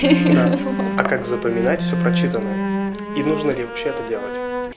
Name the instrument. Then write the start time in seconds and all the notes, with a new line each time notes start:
cello
0.02 F3
0.57 G3
1.19 G#3
1.46 F#3
1.76 F3
2.34 G3
2.92 G#3
3.54 A#3
4.12 B3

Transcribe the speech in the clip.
Да. А как запоминать все прочитанное? И нужно ли вообще это делать?